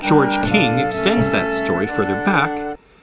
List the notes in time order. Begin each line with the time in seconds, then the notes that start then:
0.00 G3 D4 A#4 G5
0.45 D3 A4 F5
0.92 A3 C#4 E5
1.82 D3 D4 F#5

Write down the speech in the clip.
George King extends that story further back